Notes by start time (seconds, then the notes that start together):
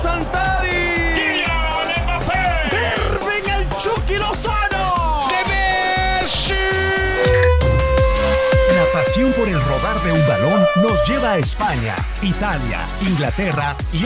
0.00 C5
7.15 B4
7.59 C5
9.52 D5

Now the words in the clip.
Santari. Kylian Mbappé. Irving el Chucky Lozano. De Messi. La pasión por el rodar de un balón nos lleva a España, Italia, Inglaterra y